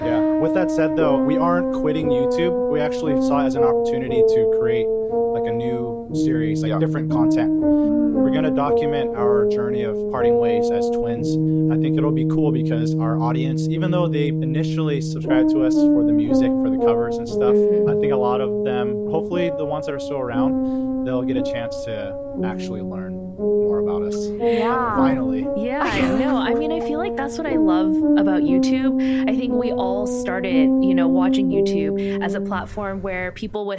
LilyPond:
\new Staff \with { instrumentName = "tuba" } { \time 4/4 \tempo 4 = 59 dis'4 c'4 b4 c'8 ais8 | a4 ais4 dis4 dis'8 d'8 | c'8 ais8 gis4 ais4 dis4~ | dis2. dis'8 d'8 |
c'8 ais8 gis2 cis'4 | c'4 cis'4 fis4 gis4 | ais8 c'8 cis'8 c'8 ais4 dis'8 d'8 | c'4 b4 c'4 g4 | }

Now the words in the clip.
Yeah. With that said, though, we aren't quitting YouTube. We actually saw it as an opportunity to create like a new series, like Yeah. different content. We're going to document our journey of parting ways as twins. I think it'll be cool because our audience, even though they initially subscribed to us for the music, for the covers and stuff, Mhm. I think a lot of them, hopefully the ones that are still around, they'll get a chance to actually learn more about us. Yeah. Finally. Yeah, no, I mean, I feel like that's what I love about YouTube. I think we all started, you know, watching YouTube as a platform where people would